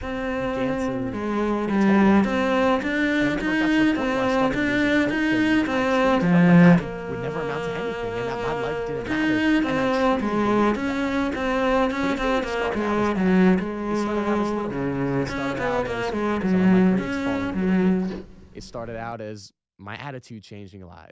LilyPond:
\new Staff \with { instrumentName = "cello" } { \time 4/4 \tempo 4 = 106 c'2 gis4 g4 | c'4 d'4 dis'4 c'4 | d'4 dis'4 c'4 f4 | ais1 |
dis'4 c'4 gis4 cis'4 | c'4 cis'8 c'8 ais8 gis8. fis8. | gis2 cis4 cis'8 b8 | ais8 gis8 fis4 cis'4 fis4 | }